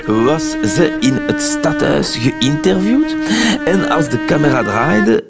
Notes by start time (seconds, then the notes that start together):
0.00 D#4
0.99 D4
2.06 D#4
3.56 D4
4.06 D#4
4.59 F4